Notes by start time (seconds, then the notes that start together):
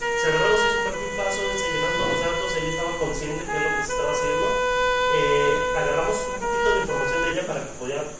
0.01 A#4
0.92 B4
3.46 G#4
3.88 B4
6.40 A#4
6.88 B4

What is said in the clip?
se agarró, se hizo un perfil falso, se llenaron todos los datos, ella estaba consciente de qué es lo que se estaba haciendo. Eh, agarramos un poquito de información de ella para que pudiera